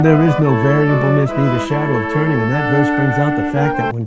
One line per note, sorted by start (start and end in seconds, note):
0.00 0.41 B3
0.00 0.42 B4
0.00 0.24 E5
0.07 0.44 G#3
0.24 0.45 D5
0.42 0.85 A3
0.42 0.84 E4
0.42 1.24 A4
0.42 0.85 C#5
0.85 1.04 G#3
0.85 1.26 F#4
0.85 1.25 D5
1.04 1.24 F#3
1.25 1.68 G#3
1.25 2.50 E4
1.25 1.69 B4
1.25 1.66 E5
1.68 2.51 A3
1.68 3.53 A4
1.68 2.50 C#5
2.50 3.53 D4
2.50 3.91 D4
2.50 3.52 F#5
3.53 3.73 A#3
3.53 3.73 A#4
3.53 3.91 G5
3.73 3.91 A3
3.73 3.91 C5